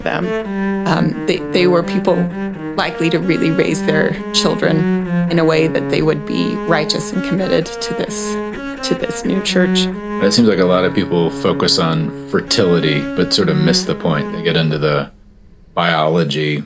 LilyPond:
\new Staff \with { instrumentName = "cello" } { \time 4/4 \tempo 4 = 130 ais8 a8 g4 f8 dis8 d4 | g8 f8 g8 dis8 ais4 cis'4 | g4 gis4 fis4 f8 dis8 | cis4 gis2~ gis8 cis'8 |
c'8 ais4 gis4 cis'8 c'8 ais8 | gis8 fis4 gis4 cis4.~ | cis2. cis'4~ | cis'4 fis4 gis2 | }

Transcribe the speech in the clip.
them. Um, they they were people likely to really raise their children in a way that they would be righteous and committed to this to this new church. And it seems like a lot of people focus on fertility, but sort of miss the point. They get into the biology